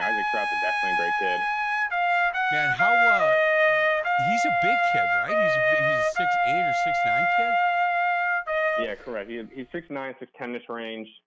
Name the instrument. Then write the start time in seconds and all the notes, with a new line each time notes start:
trumpet
0.00 G#5
1.90 F5
2.33 F#5
2.78 F5
3.19 D#5
4.04 F5
5.27 D#5
6.15 F5
8.46 D#5